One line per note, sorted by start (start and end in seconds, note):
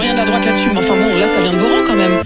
0.00 0.75 G3
0.00 0.74 D4
0.00 0.74 B4
0.00 0.74 G5
0.74 1.12 A3
0.74 1.11 C4
0.74 1.49 A4
0.74 1.48 F5
1.12 1.50 B3
1.12 1.49 D4
1.49 1.87 C4
1.49 2.23 E4
1.49 1.88 G4
1.49 2.23 E5
1.89 2.23 A3
1.89 2.23 C5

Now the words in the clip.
rien de la droite là-dessus? Mais enfin, bon, là, ça vient de vos rangs quand même.